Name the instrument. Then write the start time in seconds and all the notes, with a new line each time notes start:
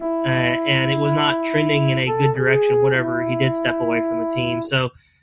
horn
0.00 E4
2.06 A4
2.36 G#4
2.94 E4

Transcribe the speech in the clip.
uh, and it was not trending in a good direction whatever he did step away from the team. So